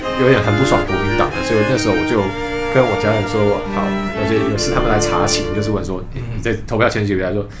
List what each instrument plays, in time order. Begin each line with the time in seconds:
0.00 cello C4, viola G#4, violin C5 D#5
0.43 cello D4, violin F4 F5
0.86 cello D#4, viola G4, violin A#4 G5
1.07 cello D4, viola F4
1.30 cello C4, viola D#4, violin C5 G#5
1.53 cello D4
1.73 cello D#4, violin A#4 G5
2.17 cello A#3, viola D4, violin F5
3.65 cello G3
3.72 violin E5
4.12 cello A3, viola C#4, violin A4
4.34 violin G4
4.53 cello D3, viola A3, violin F4 D5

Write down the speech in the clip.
有点很不爽国民党了，所以那时候我就跟我家人说好，而且有次他们来查寝，就是问说你在投票前几个月，说